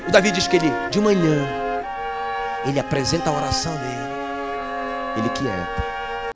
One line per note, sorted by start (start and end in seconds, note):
0.00 0.90 C#4
0.00 0.91 F4
0.00 0.46 G#4
0.00 0.89 F5
0.48 0.90 A#4
0.89 1.81 C4
0.89 1.81 G#4
0.89 1.81 C5
0.89 1.34 D#5
1.37 1.81 F5
1.81 2.73 A#3
1.81 2.73 A#4
1.81 2.73 C#5
1.81 2.70 G5
2.70 3.62 C4
2.70 5.44 G#4
2.70 4.08 D#5
2.70 3.16 G#5
3.18 3.63 G5
3.62 4.53 C#4
3.62 5.42 F5
4.08 6.32 C#5
4.55 5.43 C4
5.42 6.32 A#3
5.42 6.32 A#4
5.42 6.32 G5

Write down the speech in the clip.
O Davi diz que ele, de manhã, ele apresenta a oração dele, ele quieta,